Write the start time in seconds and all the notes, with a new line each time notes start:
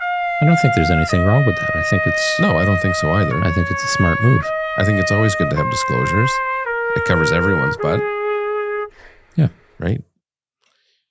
0.00 F5
1.09 D#5
3.30 C#5
4.42 D#5
5.56 C5
6.65 A#4
7.79 G#4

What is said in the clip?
I don't think there's anything wrong with that. I think it's No, I don't think so either. I think it's a smart move. I think it's always good to have disclosures. It covers everyone's butt. Yeah. Right.